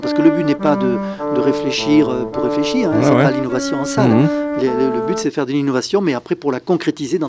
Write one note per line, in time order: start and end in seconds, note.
0.01 0.58 D4
0.58 1.17 G3
1.17 1.75 D3
1.76 2.31 A2
2.31 2.89 D3
2.89 3.47 D4
3.47 4.05 C#4
4.09 4.65 D4
4.65 5.23 A3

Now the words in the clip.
Parce que le but n'est pas de, de réfléchir euh, pour réfléchir, hein, Ouais, c'est ouais. pas l'innovation en salle. Mhm. Le, le- le but c'est de faire de l'innovation mais après pour la concrétiser dans